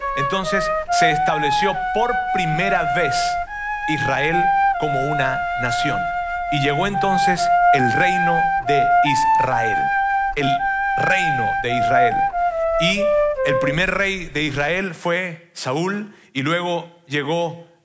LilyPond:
\new Staff \with { instrumentName = "flute" } { \time 4/4 \tempo 4 = 139 cis''4 dis''4 f''8 fis''8 gis''4 | fis''2 f''2 | gis''2 g''4 f''4~ | f''1 |
g''4 f''4 g''2 | f''4 a''4 g''2 | f''8 g''2~ g''8 f''4 | g''8 f''8 e''4 d''4 c''4 | }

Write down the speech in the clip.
entonces se estableció por primera vez Israel como una nación. Y llegó entonces el reino de Israel. El reino de Israel. Y el primer rey de Israel fue Saúl y luego llegó